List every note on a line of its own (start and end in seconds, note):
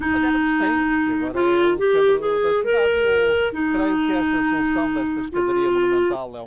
0.00 1.31 D#4
1.33 1.77 F4
1.77 2.19 G4
2.19 2.64 G#4
2.64 3.52 A#4
3.52 5.29 D#4
5.32 6.16 F4